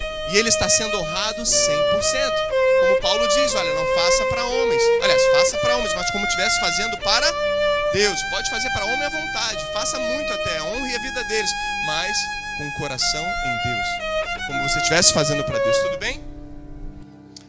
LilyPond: \new Staff \with { instrumentName = "violin" } { \time 4/4 \tempo 4 = 120 dis''2. d''4 | dis''4 c''4 d''4 c''4~ | c''4 ais'4 c''4 d''8 dis''8 | f''2 d''2 |
g''2. dis''4~ | dis''4. gis''2~ gis''8~ | gis''2 f''2 | dis''8 f''16 fis''16 f''4 dis''4 cis''4 | }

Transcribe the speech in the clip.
E ele está sendo honrado 100%. Como Paulo diz, olha, não faça para homens. Aliás, faça para homens, mas como estivesse fazendo para Deus. Pode fazer para homem à vontade, faça muito até, honre a vida deles, mas com o coração em Deus. Como você estivesse fazendo para Deus, tudo bem?